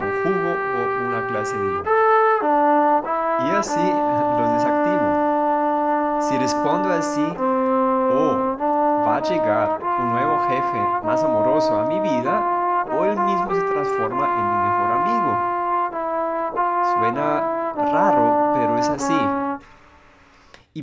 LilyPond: \new Staff \with { instrumentName = "trombone" } { \time 4/4 \tempo 4 = 98 g'2. a'4 | d'4 e'4 d'2~ | d'1 | c'2 d'4 dis'4 |
f'2 dis'2 | f'4 dis'8 f'8 g'4 f'4~ | f'2 e'4 f'4 | e'4 d'2 cis'4 | }